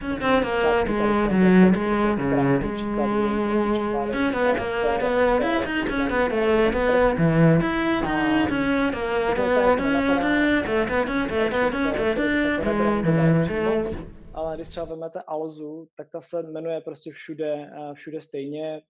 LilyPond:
\new Staff \with { instrumentName = "cello" } { \time 4/4 \tempo 4 = 138 cis'8 c'8 ais4 gis4 fis4 | gis4 cis4 gis2~ | gis4. cis'8 b8 ais4 b8~ | b8 e'8 dis'8 cis'8 b8 a4 b8~ |
b8 e4 e'4 dis'4 cis'8~ | cis'8 ais4 b4 cis'4 d'8~ | d'8 a8 b8 cis'8 a8 b8 cis'8 a8 | d'4 gis4 e4 a4 | }